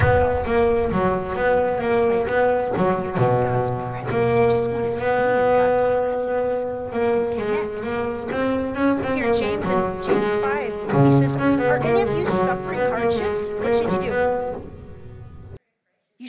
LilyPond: \new Staff \with { instrumentName = "double bass" } { \time 4/4 \tempo 4 = 132 b4 ais4 fis4 b4 | ais4 b4 fis4 b,4~ | b,4 ais2 b4~ | b2.~ b16 ais8.~ |
ais16 gis4 ais4 c'4 cis'8 c'16~ | c'16 ais8 gis8 fis4 gis4.~ gis16 | cis4 cis'8 b8 ais8 gis8 fis4 | b8 ais8 gis4 ais8 fis8 b4 | }